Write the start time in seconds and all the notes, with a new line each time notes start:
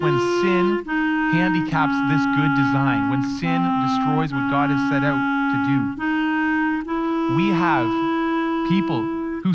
0.00 F4
0.85 D#4
1.70 C#4
3.41 C4
4.29 C#4
5.97 D#4
6.85 E4